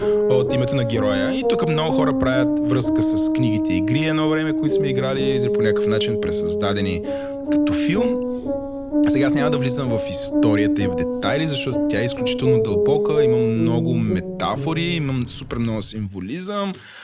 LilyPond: \new Staff \with { instrumentName = "tuba" } { \time 4/4 \tempo 4 = 128 gis4 cis'4 c'4 ais4 | c'4 d'4 dis'2~ | dis'2 g4 gis4~ | gis2. cis'4 |
d'4 b4 cis'4 d'4 | b4 cis'4 d'4 b4 | cis'4 d'8 cis'8 b8 a8 gis4 | a4 e4 fis4 cis4 | }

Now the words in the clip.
от името на героя. И тук много хора правят връзка с книгите игри едно време, които сме играли по някакъв начин пресъздадени като филм. Сега аз няма да влизам в историята и в детайли, защото тя е изключително дълбока, има много метафори, имам супер много символизъм.